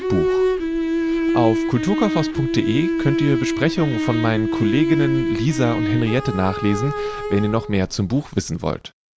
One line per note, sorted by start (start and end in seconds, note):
0.00 0.58 F#4
0.58 1.74 E4
1.74 2.31 D#4
2.34 3.76 E4
3.76 4.31 D#4
4.31 5.47 E4
5.49 6.06 D#4
6.06 7.79 G#4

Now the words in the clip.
Buch. Auf kulturkaufhaus.de könnt ihr Besprechungen von meinen Kolleginnen Lisa und Henriette nachlesen, wenn ihr noch mehr zum Buch wissen wollt.